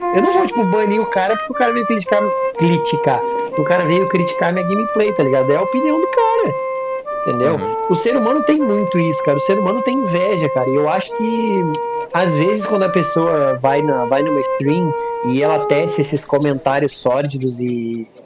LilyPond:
\new Staff \with { instrumentName = "saxophone" } { \time 4/4 \tempo 4 = 119 f'4 ais'4. dis''8 d''4 | c''4 ais'2 c''4~ | c''4 d''4 c''2~ | c''2 d''4 a'4 |
d''4 c''2.~ | c''2 ais'2 | c''4 d''2 ais'4 | c''4 ais'4. gis'4. | }